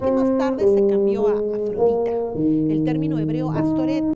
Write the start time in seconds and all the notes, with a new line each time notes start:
0.00 C4
0.59 G3
1.17 G#3
1.78 A#3
2.34 D#3
3.54 D#4